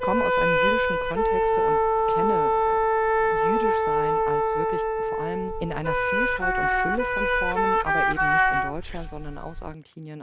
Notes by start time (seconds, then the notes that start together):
0.00 B4
1.15 A4
5.84 B4
6.39 F#4
6.98 B4
7.54 A4
7.85 G4
8.16 F#4